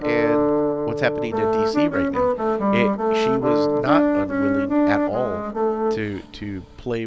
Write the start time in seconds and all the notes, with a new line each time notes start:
0.00 D3
1.30 A3
1.73 D4
1.90 C#4
2.13 B3
2.37 A3
2.59 G3
2.97 A3
3.40 D3
3.85 D4
4.27 C#4
4.68 D4
5.12 G#3
5.53 A3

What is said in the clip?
and what's happening at DC right now. It she was not unwilling at all to to play